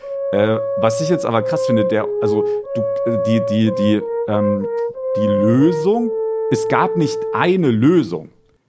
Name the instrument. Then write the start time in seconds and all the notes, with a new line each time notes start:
horn
0.00 C#5
1.33 C5
1.98 G#4
2.63 C#5
3.64 C5
3.97 A#4
4.29 C5
4.60 A#4
4.93 C5
5.57 A#4
5.91 A4